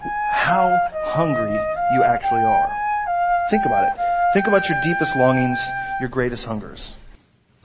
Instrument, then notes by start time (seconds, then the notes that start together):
flute
0.00 G#5
0.45 F5
0.91 D#5
1.75 F5
2.22 G5
2.66 G#5
3.06 F5
3.50 G5
3.97 F5
4.36 G5